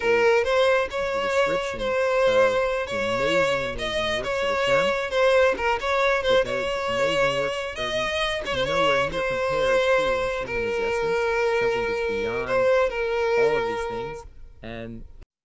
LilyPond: \new Staff \with { instrumentName = "violin" } { \time 4/4 \tempo 4 = 135 ais'4 c''4 cis''2 | c''2~ c''8 cis''4.~ | cis''8 dis''4 cis''2 c''8~ | c''8 ais'8 cis''4 c''8 cis''4.~ |
cis''4. dis''4. cis''16 c''16 cis''8~ | cis''8 c''2. ais'8~ | ais'1 | c''4 ais'2. | }